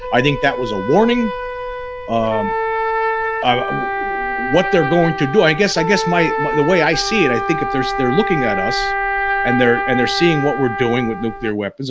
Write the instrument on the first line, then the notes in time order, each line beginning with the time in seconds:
oboe
0.00 B4
2.29 A4
3.46 G4
5.75 A4
6.90 G4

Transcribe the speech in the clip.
I think that was a warning. Um, uh, what they're going to do, I guess. I guess my, my the way I see it, I think if they're they're looking at us and they're and they're seeing what we're doing with nuclear weapons.